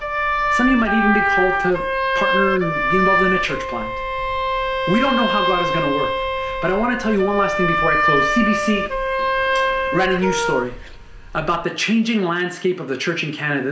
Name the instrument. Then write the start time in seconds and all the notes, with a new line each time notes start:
oboe
0.00 D5
0.85 G4
1.74 C5
2.59 D5
3.48 C5
7.18 D5
8.89 C5
10.21 A#4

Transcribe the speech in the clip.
Some of you might even be called to partner and be involved in a church plant. We don't know how God is going to work. But I want to tell you one last thing before I close. CBC ran a news story about the changing landscape of the church in Canada.